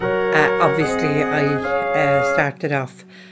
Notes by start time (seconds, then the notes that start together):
0.00 F#3 A#4 C#5 F#5
0.80 C4 G#4 D#5
1.60 C#4 C#5 F5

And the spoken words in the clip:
Uh, obviously, I uh, started off